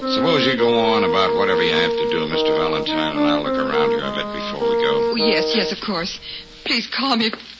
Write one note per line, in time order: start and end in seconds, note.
0.00 0.57 C4
0.57 2.28 A#3
2.29 2.86 D#3
2.86 3.14 D#4
3.14 3.42 D4
3.43 3.71 C4
3.71 3.99 A#3
4.00 4.57 G#3
4.58 5.16 A#3
5.16 5.74 D#3